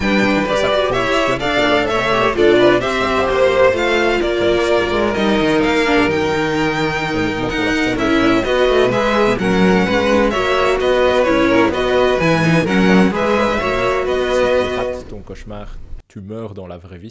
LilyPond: <<
  \new Staff \with { instrumentName = "violin" } { \time 4/4 \tempo 4 = 128 g''4 d''4 e''4 f''4 | e''4 d''4 e''4 c''4 | f''4 d''2 dis''4 | f''4 g''2. |
fis''4 e''4 dis''4 e''4 | fis''2 e''4 dis''4 | cis''4 dis''4 gis''4 fis''4 | e''2 dis''2 | }
  \new Staff \with { instrumentName = "violin" } { \time 4/4 b'2 cis''4 d''4 | cis''4 a'8 b'8 c''2~ | c''4 ais'2.~ | ais'1~ |
ais'2 b'2 | ais'4 b'4 cis''4 b'4~ | b'8 ais'8 b'2 ais'4 | b'4 cis''4 b'2 | }
  \new Staff \with { instrumentName = "viola" } { \time 4/4 d'4 g'2 a'4~ | a'8 g'8 f'4 g'2 | f'2. dis'4~ | dis'8 d'8 dis'2.~ |
dis'4 e'4 fis'4 gis'4 | cis'2 fis'2 | e'4 fis'4 e'8 dis'8 cis'4 | gis'4 fis'2. | }
  \new Staff \with { instrumentName = "cello" } { \time 4/4 g4 g'8 fis'8 e'4 d'4 | a4 d'4 c'4 ais4 | a4 ais4. gis8 g8 dis8 | ais4 dis2. |
dis'4 cis'4 b8 a8 gis4 | fis4 gis4 ais4 b4 | cis'4 b4 e4 fis4 | gis4 ais4 b2 | }
>>